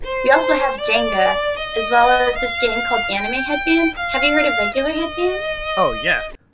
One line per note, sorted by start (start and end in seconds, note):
0.04 0.78 C5
0.78 1.56 D5
1.56 2.35 D#5
2.35 3.14 F5
3.15 3.94 G5
3.96 4.73 F5
4.73 6.31 D#5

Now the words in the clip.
We also have Jenga, as well as this game called Anime Headbands. Have you heard of regular headbands? Oh yeah.